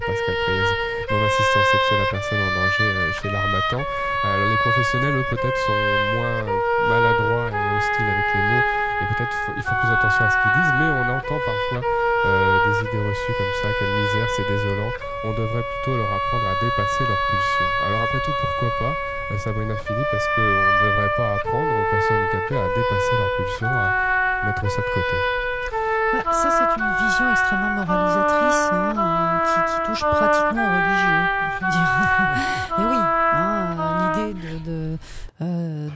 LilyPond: \new Staff \with { instrumentName = "oboe" } { \time 4/4 \tempo 4 = 56 ais'4 c''4 d''4 dis''8 cis''8~ | cis''4 c''4 ais'4 gis'4~ | gis'4 fis'4. b'8 ais'4 | b'2 cis''2~ |
cis''2~ cis''8 d''4. | a'4 b'4 fis'4 b'4 | a'8 e'8 fis'4 d'4 e'4 | d'8 g'4 fis'4 e'4 dis'8 | }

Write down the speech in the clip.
Pascal Priez, non-assistance sexuelle à personne en danger euh, chez l'Armatan. Alors les professionnels eux peut-être sont moins maladroits et hostiles avec les mots et peut-être ils font plus attention à ce qu'ils disent mais on entend parfois des idées reçues comme ça, quelle misère, c'est désolant. On devrait plutôt leur apprendre à dépasser leurs pulsions. Alors après tout pourquoi pas Sabrina Philippe, est-ce qu'on ne devrait pas apprendre aux personnes handicapées à dépasser leurs pulsions, à mettre ça de côté? Bah, ça, c'est une vision extrêmement moralisatrice hein, euh, qui, qui, touche pratiquement aux religieux. Je veux dire. Et oui, hein, euh, l'idée de, de, euh,